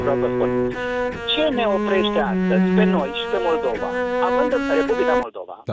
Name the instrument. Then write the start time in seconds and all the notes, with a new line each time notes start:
cello
0.00 B2
0.74 B3
1.15 A#3
1.53 G#3
2.24 F#3
2.99 A#3
3.77 B3
4.52 C#4
4.89 B3